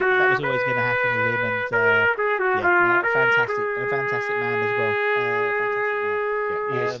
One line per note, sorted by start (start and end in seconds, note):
0.00 0.42 F#4
0.42 1.72 B4
1.72 2.15 A#4
2.17 2.39 G#4
2.39 2.61 F#4
2.62 3.02 F4
3.02 3.46 A#4
3.47 6.95 G#4